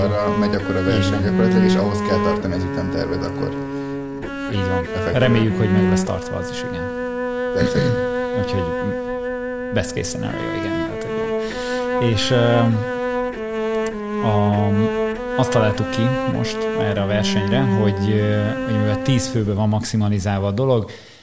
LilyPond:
\new Staff \with { instrumentName = "cello" } { \time 4/4 \tempo 4 = 99 gis4 cis'4 fis4 gis4 | cis2. cis'8 b8 | a8 gis8 fis4 b2~ | b1~ |
b4 e'4 a4 b4 | c'4 b4 a4 gis4 | a4 b4 c'4 a4 | g2 c'2 | }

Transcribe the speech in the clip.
arra megy akkor a verseny van. gyakorlatilag, és ahhoz kell tartani az ütemtervet akkor. Így van. Effektíve. Reméljük, hogy meg lesz tartva az is, igen. Szerint. Úgyhogy best case scenario, igen. Hát, hogy, és a, azt találtuk ki most erre a versenyre, hogy, hogy mivel 10 főbe van maximalizálva a dolog,